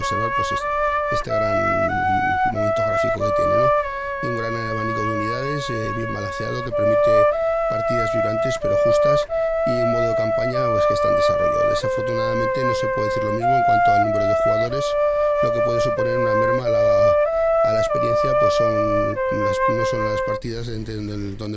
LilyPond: \new Staff \with { instrumentName = "flute" } { \time 4/4 \tempo 4 = 94 cis''4 d''4 e''4 fis''4 | e''4 d''4 cis''2~ | cis''2~ cis''8 d''4 e''8~ | e''4. d''4 e''4.~ |
e''8 d''2 c''4.~ | c''4 f''4 e''4 d''4~ | d''4 c''4 d''4 e''4 | d''2 c''2 | }